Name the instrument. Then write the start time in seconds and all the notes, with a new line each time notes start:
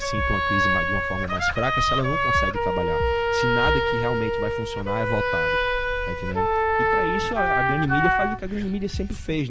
oboe
0.00 C#5
1.28 D#5
1.39 F5
1.55 D#5
2.02 C#5
2.54 A#4
4.85 B4
6.34 A4
7.35 G4
7.88 F#4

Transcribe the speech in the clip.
sinta uma crise de uma forma mais fraca se ela não consegue trabalhar? Se nada que realmente vai funcionar é votado. Tá entendendo? E para isso a, a, grande mídia faz o que a grande mídia sempre fez,